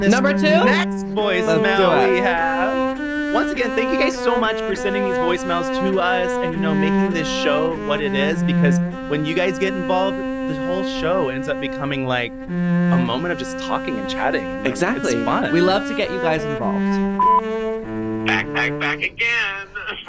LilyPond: \new Staff \with { instrumentName = "cello" } { \time 4/4 \tempo 4 = 101 g2 a4 b4 | c'4 d'4 c'4 b8 a8 | b4 c'4 b4 g4 | c'4 gis8 g8 f4 c'4~ |
c'1~ | c'4 f4 c'2~ | c'4 cis'4 d'8 cis'8 b8 a8 | g4 a4 a,4 d4 | }